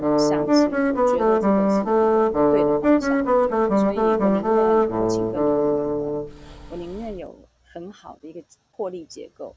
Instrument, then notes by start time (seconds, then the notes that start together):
bassoon
0.00 D3
0.46 D4
0.70 C#4
0.94 B3
1.17 A3
1.41 G3
1.84 A3
2.33 D3
2.83 D4
3.00 C#4
3.25 B3
3.50 A3
3.68 G3
3.95 A3
4.18 G3
4.42 A3
4.88 A2
5.33 D3